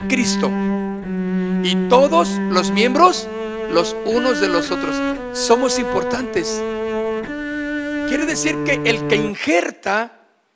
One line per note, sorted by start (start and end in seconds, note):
0.00 1.03 G3
1.03 2.05 F#3
2.05 3.07 G3
3.07 4.11 A3
4.14 4.66 D4
4.66 5.15 C#4
5.15 6.19 B3
6.20 7.23 A3
7.26 8.29 D4
8.29 9.31 D3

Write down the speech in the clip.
Cristo. Y todos los miembros, los unos de los otros, somos importantes. Quiere decir que el que injerta